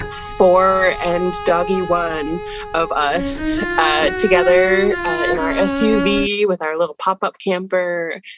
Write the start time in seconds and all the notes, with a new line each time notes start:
0.00 G#4
3.13 C#4
3.37 D#4
3.57 F4
4.05 F#4
4.91 F4
5.38 C#4